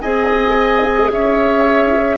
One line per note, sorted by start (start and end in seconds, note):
0.00 1.11 C4
0.00 2.16 G#4
0.00 1.10 D#5
0.00 1.09 G#5
1.11 2.16 C#4
1.11 2.16 C#5
1.11 2.16 E5